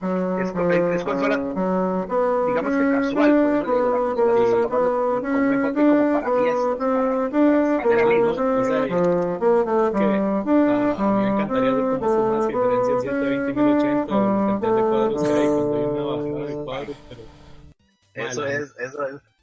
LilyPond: \new Staff \with { instrumentName = "bassoon" } { \time 4/4 \tempo 4 = 115 fis4 f4 cis4 fis4 | b4 cis'4 d'4 b4 | ais4 b4 cis'4 d'4 | b4 c'4 d'4 ais4 |
c'4 f4 ais8 a8 g4 | d'4 g4 c'4 a4 | b4 cis'4 d'4 g4 | a4 d2. | }